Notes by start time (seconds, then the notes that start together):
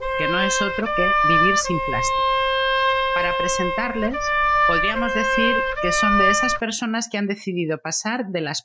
0.00 C5
0.85 D5
1.64 C5
4.13 D5
4.94 C5
5.76 D5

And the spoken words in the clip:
que no es otro que Vivir sin Plástico. Para presentarles, podríamos decir que son de esas personas que han decidido pasar de las